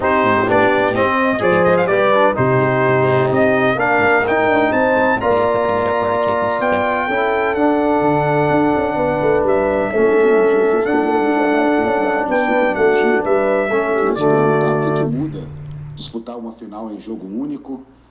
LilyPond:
<<
  \new Staff \with { instrumentName = "trumpet" } { \time 4/4 \tempo 4 = 127 c''4 d''4 dis''4 d''8 dis''16 f''16 | d''4 c''2 dis''4 | f''4 g''4 a''4 ais''4~ | ais''2 g''2 |
fis''1 | e''2. fis''4~ | fis''2 g''4 fis''4 | e''2 d''2 | }
  \new Staff \with { instrumentName = "horn" } { \time 4/4 g'2~ g'8 dis''8 c''4 | b'4 g'2. | ais'2 c''4 d''4~ | d''2. a'4~ |
a'2. b'4~ | b'4 a'2.~ | a'2 b'4 fis'4 | b'4 a'8 g'8 fis'2 | }
  \new Staff \with { instrumentName = "trombone" } { \time 4/4 dis'4 d'4 c'4 gis'4 | g'8 d'8 dis'2. | d'4 dis'2 f'4~ | f'2. e'4 |
d'1~ | d'4 cis'2 d'4~ | d'1~ | d'4 cis'4 a2 | }
  \new Staff \with { instrumentName = "tuba" } { \time 4/4 c'4 b4 c'4 f4 | g4 c2 c'4 | ais4 dis'8 d'8 c'4 ais4~ | ais2 b4 cis'4 |
d'4 d4 d'8 cis'8 b8 a8 | g4 a2 d'4~ | d'4 cis'4 b4 a4 | g4 a4 d2 | }
>>